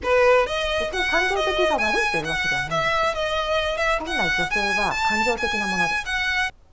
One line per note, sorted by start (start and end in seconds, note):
0.03 0.46 B4
0.46 0.91 D#5
0.93 1.35 F#5
1.35 1.78 D#5
1.78 2.22 G#5
2.24 2.69 F#5
2.70 3.14 E5
3.14 3.77 D#5
3.77 3.99 E5
4.06 4.50 F#5
4.50 4.90 G#5
4.90 5.35 A5
5.37 6.04 G#5
6.05 6.50 F#5